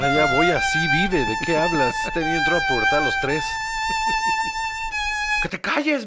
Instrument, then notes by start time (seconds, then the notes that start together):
violin
0.00 F5
0.54 G5
1.11 A5
2.19 G5
3.28 A5
4.91 G#5